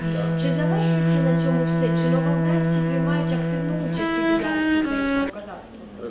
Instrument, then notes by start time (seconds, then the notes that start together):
cello
0.00 E3
3.97 E4
4.42 D#4
4.84 C#4